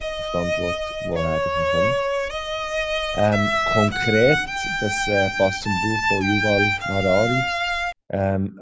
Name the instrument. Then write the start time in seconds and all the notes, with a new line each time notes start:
violin
0.01 D#5
1.15 C#5
2.29 D#5
3.32 E5
3.91 F#5
4.46 G5
5.65 A5
6.20 G5
6.80 F5